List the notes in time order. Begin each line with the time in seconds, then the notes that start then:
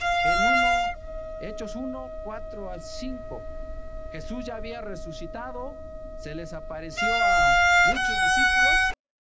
0.00 F5
0.93 D#5
6.96 F5
7.95 F#5